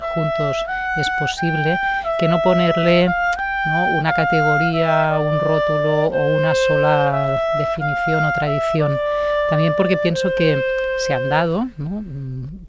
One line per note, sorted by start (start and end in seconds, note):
0.00 0.66 E5
0.66 1.34 F#5
1.36 2.03 G5
2.03 3.04 E5
3.04 3.36 F5
3.36 4.03 G5
4.05 4.72 F5
4.72 5.06 E5
5.08 6.09 D5
6.09 7.10 C5
7.10 7.78 E5
7.78 8.45 F5
8.45 8.78 E5
8.78 10.11 D5
10.11 11.46 C5